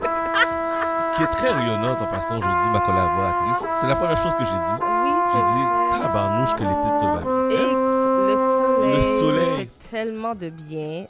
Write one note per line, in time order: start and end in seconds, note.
0.01 2.41 E4
2.41 3.61 F4
3.63 4.80 E4
4.80 5.99 F4
5.99 6.59 E4
6.60 7.20 D4
7.21 9.61 C4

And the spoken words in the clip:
qui est très rayonnante en passant aujourd'hui, ma collaboratrice. C'est la première chose que j'ai dit. Oui, J'ai c'est dit, vrai, tabarnouche que l'été te va bien. Et cou- le soleil, Le soleil. me fait tellement de bien.